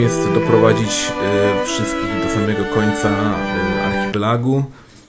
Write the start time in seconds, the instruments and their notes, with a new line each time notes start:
0.00 cello E3, viola E4, violin G4 B4
0.44 violin A4
0.64 violin G4
0.82 cello B3, viola D4, violin B4 D5
1.66 cello C#4, viola E4, violin E5
2.08 violin A4
2.47 viola D4, cello D4, violin F#5
3.31 cello G3, violin B4 G5